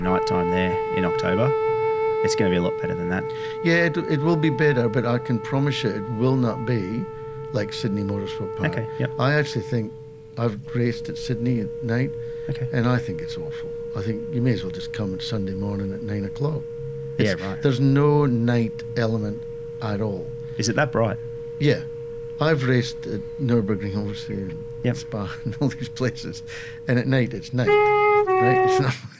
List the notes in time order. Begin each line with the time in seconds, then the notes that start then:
0.00 A4
10.59 A#4
27.65 G#4
28.23 F#4